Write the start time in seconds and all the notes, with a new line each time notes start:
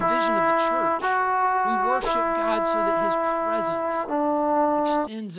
0.00 E4
1.01 F#4
2.05 E4
4.08 D4